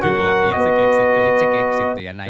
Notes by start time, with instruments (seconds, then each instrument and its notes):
0.00 tuba F#3, trombone F#4, horn A#4, trumpet F#5
0.51 tuba B3, horn B4, trumpet D#5